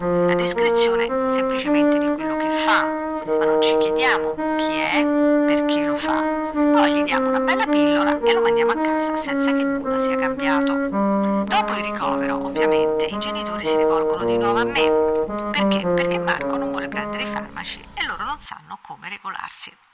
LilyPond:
\new Staff \with { instrumentName = "bassoon" } { \time 4/4 \tempo 4 = 110 f4 ais4 c'4 d'4 | dis'2 dis2 | dis'4 d'2 dis'4 | d'4 c'4 d'4 ais4 |
dis'4 cis'4 c'4 cis'4 | g4 gis4 cis4 dis4 | gis4 dis4 ais,4 dis4 | gis8 g8 f4 cis4 gis4 | }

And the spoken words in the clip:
la descrizione semplicemente di quello che fa, ma non ci chiediamo chi è, perché lo fa. Poi gli diamo una bella pillola e lo mandiamo a casa senza che nulla sia cambiato. Dopo il ricovero, ovviamente, i genitori si rivolgono di nuovo a me. Perché? Perché Marco non vuole prendere i farmaci e loro non sanno come regolarsi.